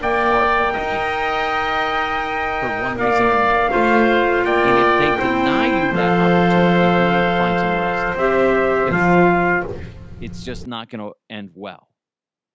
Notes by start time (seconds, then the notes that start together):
0.00 A#3 A#4 D5 G5
0.73 D#4 D#5
2.96 A#3 D5 F5
3.70 A3 F4 C5
4.44 A#3 D5 G5
5.18 C4 E4 C5
5.92 F3 A4 F5
8.15 C4 G4 E5
8.89 F3 F4 F5